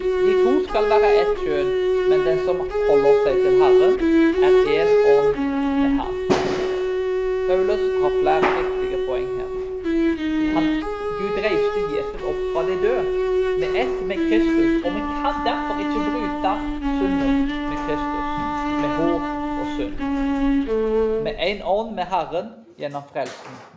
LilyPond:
\new Staff \with { instrumentName = "viola" } { \time 4/4 \tempo 4 = 90 fis'4 gis'4 fis'2 | gis'4 fis'4 e'8 fis'8 gis'4 | cis'4 fis'2.~ | fis'2~ fis'8. e'8 dis'8.~ |
dis'16 gis'2 fis'4.~ fis'16~ | fis'4~ fis'16 e'4 d'4.~ d'16~ | d'4~ d'16 cis'4 d'4.~ d'16~ | d'2 cis'4 a4 | }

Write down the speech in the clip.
de to skal være ett kjød, men den som holder seg til Herren, er én ånd med Han. Paulus har flere viktige poeng her. Han Gud reiste Jesus opp fra de døde. Med ett med Kristus. Og vi kan derfor ikke bryte synden med Kristus. Med hår og synd. Med én ånd med Herren gjennom frelsen.